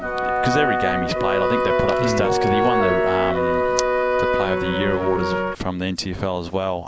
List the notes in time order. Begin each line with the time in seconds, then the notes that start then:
0.00 B2 B3 F#4 D#5
1.09 B3 F#4 B4
1.67 E5
2.21 A#3 C#5 F#5
2.80 E5
3.33 B3 B4 D#5
4.45 F#3 C#5
5.00 A#4